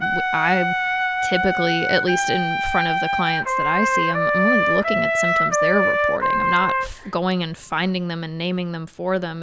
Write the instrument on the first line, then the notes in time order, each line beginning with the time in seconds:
trumpet
0.00 F#5
2.07 G5
3.45 C5
4.13 D5
4.83 E5
5.50 D5
6.21 C5